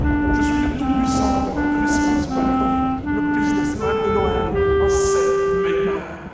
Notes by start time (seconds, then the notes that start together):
0.00 D4
0.75 C4
1.52 D4
2.25 C4
3.01 D4
3.77 A4
4.51 G4